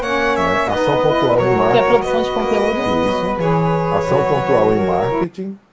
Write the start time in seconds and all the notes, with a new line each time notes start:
0.00 A#3 C#4 C#5 F#5
0.36 E5
0.69 B3 D#4 B4 D#5
1.05 E4
1.35 F#3 F#4 A#4 C#5
2.01 B3 B4 D#5
2.40 A#3
2.72 G#3 B3
3.06 F#3
3.39 E3 G#4 C#5
4.05 F#3 F#4
4.76 A#4
5.08 E4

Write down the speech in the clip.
Né? Ação pontual em marketing. Que é produção de conteúdo. Isso. Ação pontual em marketing,